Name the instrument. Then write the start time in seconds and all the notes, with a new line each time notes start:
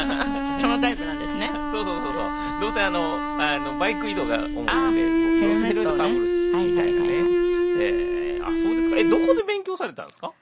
viola
0.00 C#4
0.97 D4
4.72 E4
5.64 F4
8.45 E4